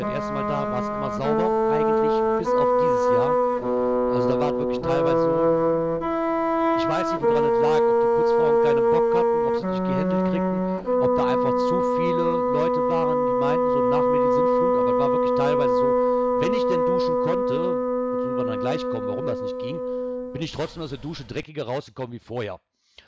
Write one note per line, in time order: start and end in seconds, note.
0.00 1.20 G#3
1.22 2.42 A3
2.43 3.60 B3
3.60 4.80 B2
4.81 5.99 E3
5.99 7.19 E4
7.21 9.61 A#3
9.61 10.81 F#3
10.83 20.43 B3